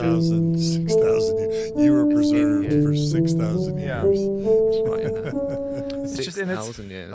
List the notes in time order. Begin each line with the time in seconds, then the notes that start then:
0.00 E3
0.87 A3
1.74 D4
2.67 D3
3.10 E3
3.52 F#3
4.01 G3
4.44 A3
5.31 C#4